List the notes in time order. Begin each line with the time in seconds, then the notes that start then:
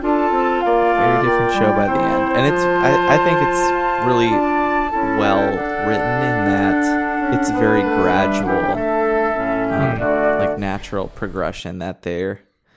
0.00 D4 F4 A4 A5
0.30 C4
0.61 A#3 D5 F5
0.94 A3
1.24 A#3 G5
1.53 G3
1.85 C4 E4 C5
2.45 F3 F4 A5
3.69 F4
4.29 D4 D5
4.90 C#4 E4 A4
5.22 G5
5.52 D4 F#5
7.19 C#4
7.53 B3 B4
7.83 A3
8.12 G3 E5
8.42 E3 G4 F#5
8.61 G5
8.73 A3 A4 E5
9.34 A2 C#4
9.68 G4
9.96 D3 A3 F#4 D5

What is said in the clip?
Very different show by the end. And it's I, I think it's really well written in that it's very gradual um Mhm. Like natural progression that they're